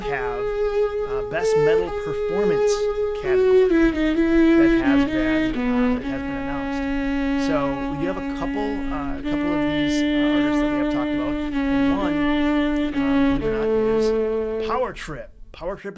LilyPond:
\new Staff \with { instrumentName = "viola" } { \time 4/4 \tempo 4 = 130 gis'2. a'4 | gis'2. fis'4 | e'8 dis'8 e'4. cis'8 dis'4 | b4 cis'2.~ |
cis'1 | d'1~ | d'4 cis'4 d'2 | cis'4 a2. | }